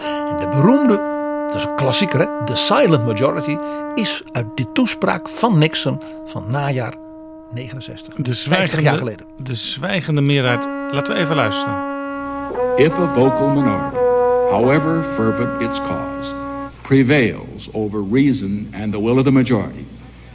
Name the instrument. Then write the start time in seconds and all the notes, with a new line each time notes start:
trombone
0.00 D4
4.18 D#4
10.44 C#4
12.55 B3
12.88 C#4
13.22 D#4
13.57 C#4
13.92 B3
14.63 C#4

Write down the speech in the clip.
En de beroemde, dat is een klassieker, hè? de silent majority is uit die toespraak van Nixon van najaar 69. De 50 jaar geleden. de zwijgende meerderheid. Laten we even luisteren. If a vocal minority, however fervent its cause, prevails over reason and the will of the majority,